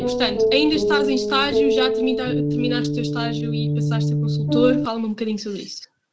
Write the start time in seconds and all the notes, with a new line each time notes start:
0.00 B3
0.34 A3
0.73 G#3
1.50 A3
2.25 D3
4.48 D4